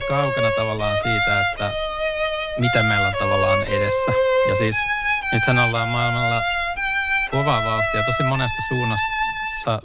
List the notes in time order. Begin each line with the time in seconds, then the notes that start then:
0.00 C#5
0.78 D#5
1.02 F5
1.57 D#5
2.61 F5
3.13 C#5
3.67 C5
4.71 G#5
5.22 G5
5.74 F5
6.76 G5
7.31 E5
8.33 A5